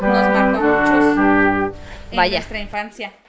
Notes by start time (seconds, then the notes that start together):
0.00 G3 B3 G4 B4
0.32 C4
0.55 D4 F#4 A4
0.61 D3
1.14 G2 G4